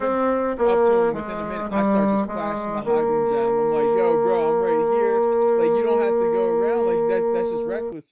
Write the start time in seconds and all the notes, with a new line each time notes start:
0.00 C4
0.57 A#3
1.13 G#3
1.70 G3
2.27 G#3
2.84 A#3